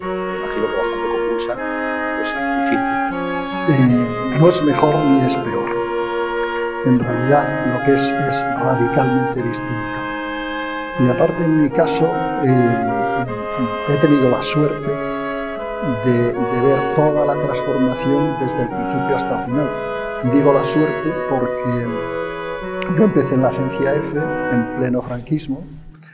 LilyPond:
<<
  \new Staff \with { instrumentName = "flute" } { \time 4/4 \tempo 4 = 77 cis''2 dis''4 f''8 g''8 | gis''4 dis''4 f''4 cis''4~ | cis''4 dis''4 f''4 g''4 | gis''2. fis''4 |
f''4 dis''2 e''4~ | e''4 fis''4 dis''4 gis''4 | fis''4 e''2 dis''4 | cis''2. b'4 | }
  \new Staff \with { instrumentName = "oboe" } { \time 4/4 ais'2 gis'2 | cis''4 c''2 ais'4~ | ais'4 gis'2 ais'4 | c''2. ais'4 |
gis'8 ais'8 c''2 cis''4 | b'4 cis''4 b'2 | ais'4 b'4 cis''4. b'8~ | b'2 ais'4 fis'4 | }
  \new Staff \with { instrumentName = "clarinet" } { \time 4/4 fis'4 f'4 dis'4 cis'4~ | cis'4 gis'8 fis'8 f'2~ | f'4 dis'4 cis'2 | dis'2 f'8 dis'8 cis'8 dis'8 |
f'8 g'8 gis'2.~ | gis'4 fis'2 e'8 dis'8 | cis'4 gis'4 fis'2 | gis'4 fis'4. e'8 dis'4 | }
  \new Staff \with { instrumentName = "bassoon" } { \time 4/4 fis8 gis8 ais4 c'4 cis'4 | f8 fis8 gis4 a4 ais4~ | ais4 c'4 cis'4 ais4 | gis2 f4 ais8 c'8 |
cis'4 gis2 cis'4 | gis4 ais4 b4 e4 | fis4 gis4 ais4 b4 | e4 fis4 fis,4 b,4 | }
>>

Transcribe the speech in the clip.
me imagino que bastante convulsa, pues eh, difícil, ¿no? Eh, no es mejor ni es peor. En realidad lo que es es radicalmente distinto. Y aparte en mi caso eh, he tenido la suerte de, ver toda la transformación desde el principio hasta el final. Y digo la suerte porque yo empecé en la agencia F en pleno franquismo.